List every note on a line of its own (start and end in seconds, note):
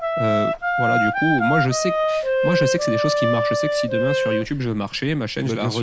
0.00 0.55 E5
0.60 1.13 F5
1.13 1.39 G5
1.39 1.67 F5
1.68 2.23 D#5
2.23 2.78 C5
2.78 3.88 D5
3.88 4.43 C5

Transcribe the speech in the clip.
Euh, voilà, du coup, moi je sais, moi je sais que c'est des choses qui marchent. Je sais que si demain sur YouTube je veux marcher, ma chaîne je la sûr.